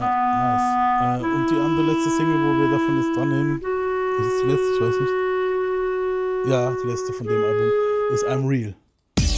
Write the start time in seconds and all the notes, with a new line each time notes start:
0.00 B3
1.19 E4
3.60 F#4
7.23 G#4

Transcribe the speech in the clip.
Ja, nice. Äh, und die andere letzte Single, wo wir davon jetzt dran nehmen, ist es die letzte, ich weiß nicht. Ja, die letzte von dem Album ist I'm Real.